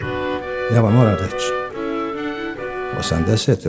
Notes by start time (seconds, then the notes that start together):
0.00 B3 D4 F#4 B4
0.40 F#4 B4 D5
0.84 A#3 G4 C#5 E5
1.28 B3 F#4 B4 D5
1.71 C#4 E4 A4 E5
2.12 D4 F#5
2.36 E4
2.55 B3 F#4 B4 D5
3.01 G4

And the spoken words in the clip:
ja vam moram reći, 80.